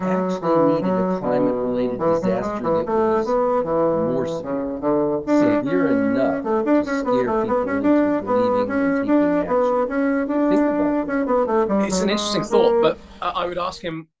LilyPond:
\new Staff \with { instrumentName = "bassoon" } { \time 4/4 \tempo 4 = 149 fis4 e4 fis4 b,4~ | b,4 e8 fis8 gis8 e8 a4 | b4 e2 cis4 | d4 d'4 cis'2 |
a8 d'8 cis'8 b8 a8 b8 cis'8 d'8~ | d'8 b4 cis'4 d'4 b8~ | b8 cis'4 d'2 cis'8 | b8 a8 g8 fis8 gis4 ais4 | }